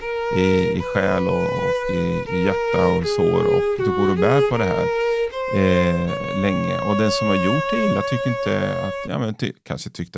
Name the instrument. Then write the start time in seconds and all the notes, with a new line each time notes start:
violin
0.00 A#4
0.78 B4
2.25 A#4
3.02 G#4
3.79 F#4
4.16 G#4
4.53 A#4
5.31 C5
6.07 C#5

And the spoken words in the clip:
I, i själ och, och i, i hjärta och i sår och du går och bär på det här eh, länge. Och den som har gjort det illa tycker inte att, ja, men ty kanske tyckte